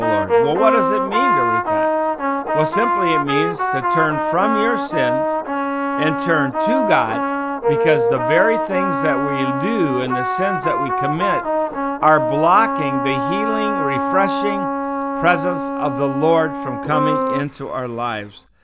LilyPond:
\new Staff \with { instrumentName = "trombone" } { \time 4/4 \tempo 4 = 110 dis'8 ais8 c'4 f'4 dis'4 | cis'8 dis'8 f'4 gis'8 fis'8 f'8 dis'8 | cis'4 dis'4 cis'2 | dis'4 cis'4 ais4 dis'4 |
cis'2~ cis'8 fis'4 f'8 | fis'8 f'8 dis'8 cis'8 dis'4 cis'4~ | cis'1~ | cis'2. c'4 | }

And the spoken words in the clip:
Lord." Well, what does it mean to repent? Well, simply it means to turn from your sin and turn to God because the very things that we do and the sins that we commit are blocking the healing, refreshing presence of the Lord from coming into our lives.